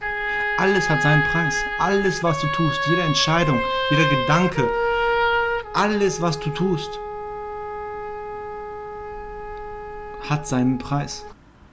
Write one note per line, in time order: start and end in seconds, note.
0.01 2.25 G#4
2.25 3.39 C#5
3.39 4.52 C5
4.54 5.63 A#4
5.63 11.29 G#4